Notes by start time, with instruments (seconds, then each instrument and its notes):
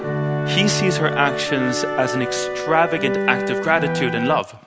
0.00 double bass D3, horn A3, trumpet F#4, clarinet D5
1.45 double bass D4, horn F#4, trumpet A4
2.19 double bass B3, trumpet B4
2.93 double bass G3, horn G4
3.66 double bass E3, horn B3, clarinet G5